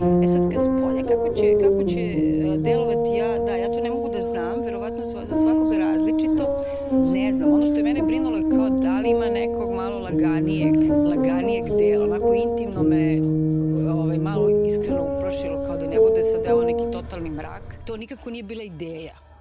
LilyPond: \new Staff \with { instrumentName = "tuba" } { \time 4/4 \tempo 4 = 113 f4 c'4 ais8 gis8 g8 f8 | dis4 ais2.~ | ais2 dis'2 | cis'4 c'4 d'4 dis'4 |
c'4 ais2 dis4 | dis'8 d'8 c'8 ais8 gis4 ais4 | dis2. gis4 | cis'2 a4 ais4 | }